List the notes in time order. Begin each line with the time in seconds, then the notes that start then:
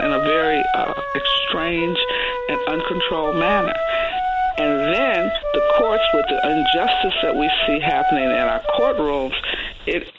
0.00 D#5
0.41 F#5
0.84 C#5
1.76 B4
3.23 D5
3.66 E5
4.10 F#5
4.53 E5
5.42 D5
5.83 E5
6.24 F#5
7.14 E5
7.34 F#5
7.57 E5
7.80 F#5
8.18 E5
8.63 D5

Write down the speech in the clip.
in a very uh, strange and uncontrolled manner. And then the courts, with the injustice that we see happening in our courtrooms, it